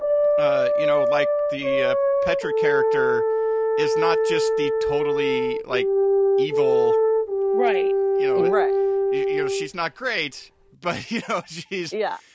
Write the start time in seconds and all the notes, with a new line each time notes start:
0.00 D5
1.61 C#5
2.41 A4
5.69 G4
6.48 A4
7.27 G4